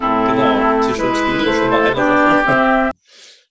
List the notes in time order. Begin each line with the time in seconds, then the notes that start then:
0.00 A2 C4 E4 A4
0.51 A3
0.95 G#3 E4 B4
1.45 A3 C5
1.70 A4
1.93 B3 D4 G4 D5
2.44 C4 E5